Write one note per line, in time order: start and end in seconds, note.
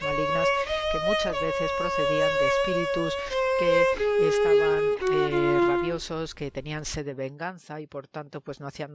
0.00 0.66 C#5
0.66 1.32 D#5
1.32 3.29 C#5
3.29 3.96 C5
3.97 4.97 G#4
5.01 5.31 F#4
5.31 5.97 F4